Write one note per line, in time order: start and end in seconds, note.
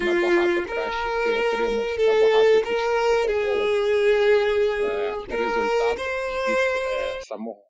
0.00 0.65 F4
0.67 1.97 A#4
1.97 2.63 A4
2.64 3.27 A#4
3.27 5.25 G#4
5.30 5.96 A#4
5.97 7.23 C5